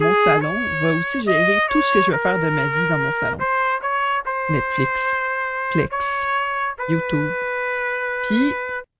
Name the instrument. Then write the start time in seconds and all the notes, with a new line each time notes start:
trumpet
0.00 G#4
0.41 C#5
1.26 D#5
1.68 C#5
2.11 A#4
3.39 C5
3.81 C#5
4.25 C5
5.90 C#5
6.78 B4